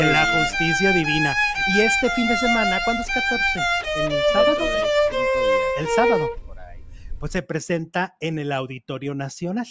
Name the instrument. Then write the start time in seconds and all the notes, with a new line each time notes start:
violin
0.00 F5
0.52 G5
1.04 G#5
1.54 G5
2.04 F5
3.07 G5
3.57 F5
3.83 D#5
4.10 D5
4.59 D#5
4.84 D5
5.11 C5
5.83 A#4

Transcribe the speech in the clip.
en la divina. justicia divina. Y este fin de semana, ¿cuándo es 14? ¿El sábado? Dentro de cinco días. El sábado. Por ahí. Pues se presenta en el Auditorio Nacional.